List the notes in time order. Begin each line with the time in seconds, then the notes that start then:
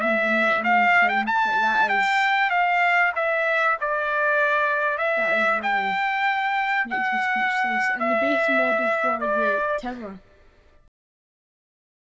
0.00 E5
0.63 F5
1.08 G5
1.26 A5
1.89 G5
2.50 F5
3.15 E5
3.80 D5
4.97 E5
5.62 G5
6.90 F#5
7.99 E5
9.20 D5